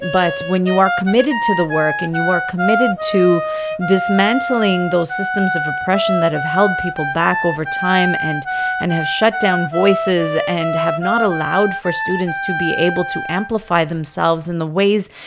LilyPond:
\new Staff \with { instrumentName = "clarinet" } { \time 4/4 \tempo 4 = 142 cis''4. dis''8 f''8 fis''16 cis''16 ais''4 | gis''4 fis''4 f''4 dis''4~ | dis''4 f''2. | fis''2 e''4 fis''4~ |
fis''8 g''8 a''4 g''2 | fis''4 g''4 fis''4 e''4 | d''4 e''4 f''8. g''4~ g''16 | a''4 g''2. | }